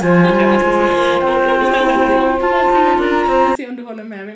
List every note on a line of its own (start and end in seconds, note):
0.00 0.30 F3
0.00 1.78 F4
0.00 2.97 C5
0.00 1.19 G#5
0.30 0.59 G3
0.62 0.91 G#3
0.92 1.21 A#3
1.20 2.40 C4
1.20 2.38 G5
1.78 2.38 E4
2.38 3.55 F4
2.38 2.70 F4
2.38 3.00 A5
2.71 2.98 D#4
2.97 3.26 D4
2.97 3.27 A#4
2.97 3.55 A#5
3.26 3.55 C4
3.26 3.55 C5